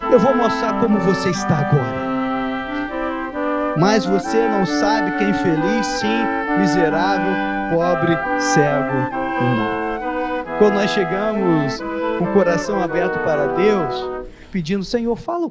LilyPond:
<<
  \new Staff \with { instrumentName = "flute" } { \time 4/4 \tempo 4 = 135 a'2 d''2 | e''2~ e''8 d''8 c''8 d''8~ | d''8 e''8 f''8 g''4 fis''4.~ | fis''8 g''2 fis''4 g''8~ |
g''4. e''4 g''4 e''8 | a''8 g''4 fis''2 e''8~ | e''2~ e''8 b'4 c''8 | d''8 c''8 b'8 a'8 g'4 fis'4 | }
  \new Staff \with { instrumentName = "oboe" } { \time 4/4 e'2 a'4 g'4~ | g'1~ | g'4. a'2~ a'8~ | a'8 b'4 a'2 b'8~ |
b'4. g'2~ g'8~ | g'8 c''2 b'4 gis'8~ | gis'4. a'4 b'4 a'8~ | a'8 g'8 fis'4. e'4 dis'8 | }
  \new Staff \with { instrumentName = "clarinet" } { \time 4/4 c'2. b4 | c'2 d'8 e'4 d'8~ | d'8 c'8 d'8 e'4 d'4.~ | d'4. e'4 d'4.~ |
d'4. c'4 d'4 c'8 | d'8 e'2 dis'4 b8~ | b4. c'4 e'4. | d'8 e'8 fis'8 b2~ b8 | }
  \new Staff \with { instrumentName = "bassoon" } { \time 4/4 a4. g8 fis4 g4 | c2~ c8 c'4 b8~ | b8 c'4 cis'4 d'4 cis'8~ | cis'8 b4 cis'4 d'4 g8~ |
g4. c'4 b4 c'8~ | c'8 c8 b8 a4 b4 e8~ | e4. a4 gis8 a8 g8 | fis8 e8 dis4 e4 b,4 | }
>>